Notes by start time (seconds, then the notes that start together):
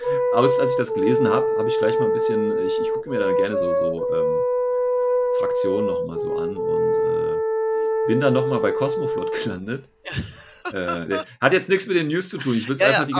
0.00 B4
0.87 A4
3.07 B4
3.50 C#5
3.97 B4
6.12 G#4
6.55 A4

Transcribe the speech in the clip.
aus, als ich das gelesen habe, habe ich gleich mal ein bisschen, ich, ich gucke mir dann gerne so, so ähm, Fraktionen nochmal so an und äh, bin dann nochmal bei Cosmoflot gelandet. Äh, hat jetzt nichts mit den News zu tun, ich will Ja, einfach die okay,